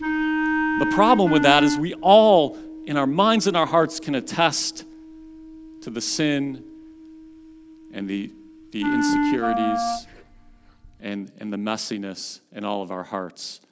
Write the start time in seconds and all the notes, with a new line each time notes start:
0.00 D#4
1.22 D4
1.81 D#4
8.79 D4
9.39 A#3